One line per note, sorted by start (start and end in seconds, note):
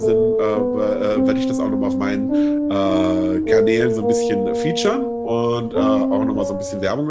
0.00 0.54 A3
0.54 1.12 B3
1.14 2.29 C4
2.29 2.85 D4
2.85 3.42 D#4
3.46 4.01 A3
4.01 5.74 A#3
5.75 6.33 C4
6.34 6.90 C#4